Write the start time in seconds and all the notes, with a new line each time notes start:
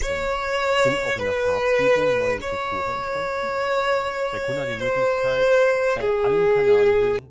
0.02 C#5
1.18 B4
2.41 C#5
4.79 C5
6.00 G#4